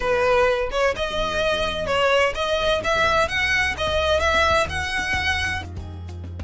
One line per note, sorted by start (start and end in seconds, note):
0.00 0.70 B4
0.71 0.94 C#5
0.95 1.86 D#5
1.86 2.33 C#5
2.34 2.81 D#5
2.84 3.28 E5
3.28 3.75 F#5
3.77 4.20 D#5
4.20 4.66 E5
4.69 5.62 F#5